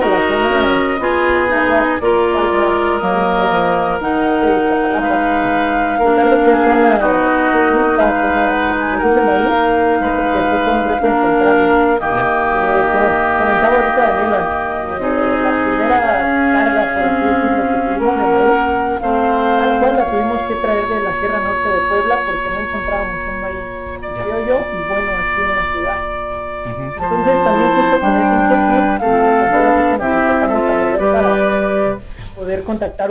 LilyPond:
<<
  \new Staff \with { instrumentName = "flute" } { \time 4/4 \tempo 4 = 60 dis''2 d''4 dis''4 | fis''4 f''2 dis''4 | f''8 fis''16 gis''16 fis''8 f''2~ f''8 | dis''1 |
f''2 fis''4 f''4~ | f''8 ais''2.~ ais''8~ | ais''2. a''4 | g''4 f''4 e''4 d''4 | }
  \new Staff \with { instrumentName = "oboe" } { \time 4/4 ais'4 gis'4 ais'2~ | ais'4 b'4 ais'8 gis'8 fis'4 | b'4 ais'4 b'4 ais'4 | g'2. gis'4~ |
gis'2 ais'4 c''4 | cis''1 | d''2. c''4~ | c''8 b'8 a'4 g'8 a'8 b'4 | }
  \new Staff \with { instrumentName = "clarinet" } { \time 4/4 fis'4 f'8 dis'8 f'4 ais4 | dis'2 d'4 dis'4~ | dis'2. d'4 | ais2. dis'4 |
cis'2. c'4 | f'1~ | f'2.~ f'8 e'8 | d'4 c'8 d'8 e'8 f'8 g'4 | }
  \new Staff \with { instrumentName = "bassoon" } { \time 4/4 dis'8 cis'8 b4 ais8 gis8 fis8 f8 | dis4 gis4 ais4 b8 ais8 | gis4 ais4 gis4 ais4 | dis2. c'4 |
cis'4 c'4 ais4 a4 | ais1~ | ais2. f4 | g4 a8 b8 c'4 g4 | }
>>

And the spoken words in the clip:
a la zona de Tláhuac, Falta, Xochimilco, parte de Iztapalapa. A pesar de que es zona milpa, zona que produce maíz, fíjate que fue todo un reto encontrarlo. Ya. Eh, como comentaba ahorita Daniela, eh, la primera carga, por así decirlo, que tuvimos de maíz, tal cual la tuvimos que traer de la Sierra Norte de Puebla porque no encontrábamos un maíz Ya. criollo y bueno aquí en la ciudad. Entonces también justo con esa inquietud, eh, pues ahora sí que nos empezamos a mover para poder contactar